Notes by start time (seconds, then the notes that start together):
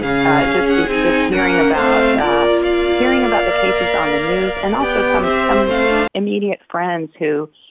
0.00 C#3 C#4 G#4 F5
0.45 C#4
0.68 F#5
0.87 C4 D#4 G#5
1.31 A#3 C#4 A#4 F#5
1.72 A3 C5 F5
1.79 C4
2.19 A#3 F4 A#4 D5
2.62 D5 F5
3.48 A#4
4.77 B3 G4 G5
5.22 C4 C5 E5
5.66 A3 C4 F5
5.89 D4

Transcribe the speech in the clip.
uh, just just hearing about uh, hearing about the cases on the news, and also some some immediate friends who